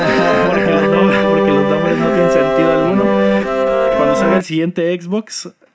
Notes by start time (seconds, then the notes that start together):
0.00 C4 D#4 G4 D#5
0.26 F4 A4
0.49 G3 G4 B4 D5
1.98 C4 C5 E5
2.93 G3 B4 D5
3.43 C4 C5 E5
3.67 A#3
3.92 A3 C4
4.15 G3 A#4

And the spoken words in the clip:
porque, los nombres, porque los nombres no tienen sentido alguno. Mm. Cuando salga el siguiente Xbox,